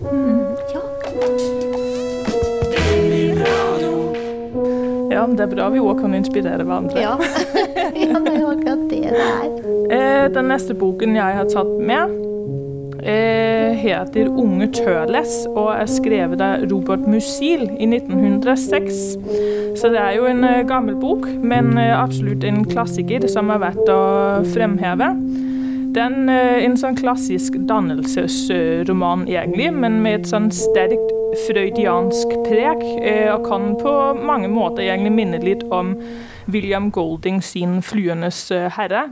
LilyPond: \new Staff \with { instrumentName = "tuba" } { \time 4/4 \tempo 4 = 53 cis'4 b4 ais8 gis8 ais4 | b4 c'4 cis'4 dis'4 | ais8 gis8 fis4 gis4 cis4 | cis'8 c'8 ais4 c'4 cis'4 |
c'8 g8 gis8 ais8 c'4 c4 | f8 g8 a8 f8 c'2~ | c'2 f4 a4 | ais1 | }